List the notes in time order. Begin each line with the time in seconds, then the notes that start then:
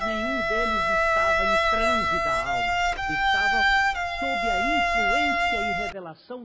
0.00 E5
2.45 F5
2.97 G5
3.94 F5